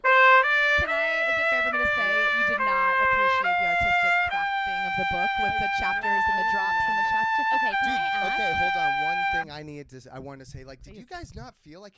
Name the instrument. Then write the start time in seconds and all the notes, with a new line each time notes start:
trumpet
0.04 C5
0.43 D5
0.86 E5
1.72 D5
2.58 C5
3.43 F5
4.30 G5
6.02 A5
7.71 G5